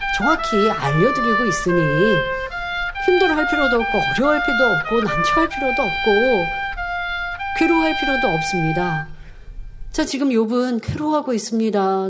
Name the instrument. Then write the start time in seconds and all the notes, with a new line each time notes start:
oboe
0.00 G5
0.21 F5
0.37 E5
0.85 D5
1.67 C5
2.50 F5
2.94 G5
3.36 F5
3.78 G5
4.23 F5
4.84 D#5
5.06 D5
5.50 G5
6.76 F5
7.38 G5